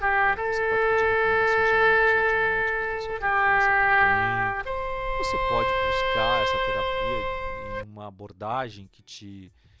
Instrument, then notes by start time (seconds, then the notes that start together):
oboe
0.00 G4
0.36 A4
3.20 G4
4.65 C5